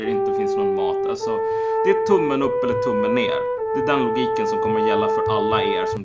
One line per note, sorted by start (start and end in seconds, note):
0.03 1.19 G4
1.19 2.39 A4
2.39 3.58 B4
3.58 5.97 A4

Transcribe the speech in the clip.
det inte finns någon mat. Alltså, det är tummen upp eller tummen ner. Det är den logiken som kommer gälla för alla er som